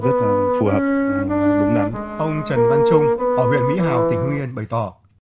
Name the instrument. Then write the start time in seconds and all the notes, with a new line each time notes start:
bassoon
0.00 B3
0.63 C#4
1.27 D4
1.92 G#3
2.53 A#3
3.17 B3
3.76 E3